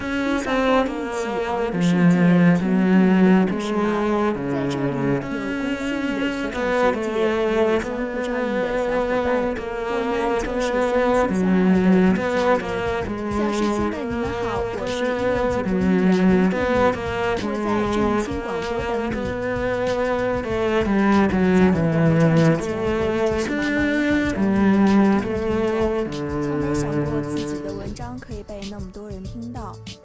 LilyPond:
\new Staff \with { instrumentName = "cello" } { \time 4/4 \tempo 4 = 69 cis'8 c'8 ais4 f4 fis4 | gis4 cis4 cis'4. b8 | a4 b2 ais4 | b4 fis4 b8 ais8 gis4 |
ais4 b4 fis4 b8 ais8 | gis4 ais4 b4. a8 | g8 fis8 e4 a4 d'4 | g4 a4 d2 | }